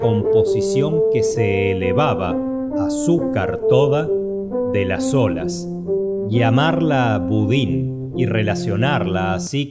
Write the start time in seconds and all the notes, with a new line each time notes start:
0.00 A#3
0.23 A3
0.45 G3
0.89 A3
1.36 A#3
1.80 B3
2.27 C4
2.70 D4
3.17 C4
3.40 A#3
3.60 A3
4.05 G3
4.51 B3
4.96 C4
5.40 F3
5.86 G3
6.33 C4
7.67 C3
8.13 F3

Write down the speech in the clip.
composición que se elevaba azúcar toda de las olas. Llamarla budín y relacionarla así